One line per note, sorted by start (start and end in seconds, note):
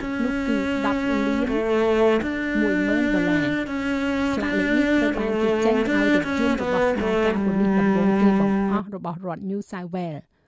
0.00 1.46 C#4
1.47 2.21 A3
2.21 3.67 D4
3.67 4.40 C#4
4.40 5.14 D4
5.14 5.86 A3
5.86 6.23 D4
6.23 6.58 C#4
6.58 6.95 B3
7.00 7.34 A3
7.34 8.80 G3